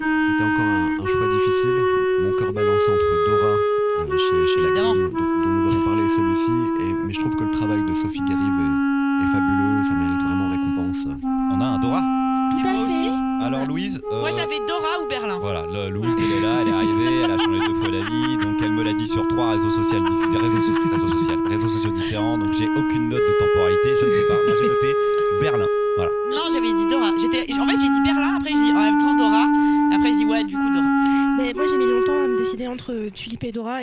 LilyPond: \new Staff \with { instrumentName = "clarinet" } { \time 4/4 \tempo 4 = 59 dis'4 fis'4. gis'4. | fis'4 e'2 dis'4 | cis'2. c'4~ | c'4.~ c'16 gis'2 e'16~ |
e'4.~ e'16 dis'4 e'4~ e'16~ | e'4.~ e'16 dis'4 gis'4~ gis'16~ | gis'2 e'4 cis'4 | d'2 cis'4 fis'4 | }